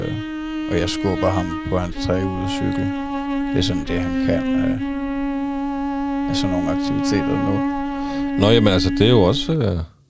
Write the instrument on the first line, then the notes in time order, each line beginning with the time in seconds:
viola
0.00 D#4
1.94 C#4
3.86 C4
4.78 C#4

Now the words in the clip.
øh, og jeg skubber ham på hans trehjulede cykel. Det er sådan det, han kan af, af sådan nogle aktiviteter nu. Nå, jamen altså, det er jo også... Øh,